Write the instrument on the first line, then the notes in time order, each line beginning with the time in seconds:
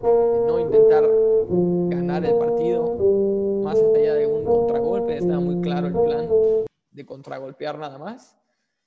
tuba
0.02 A#3
0.71 A3
1.49 F3
2.24 A#3
2.98 G3
3.70 A3
4.45 A#3
5.19 F3
5.94 A#3
6.28 A3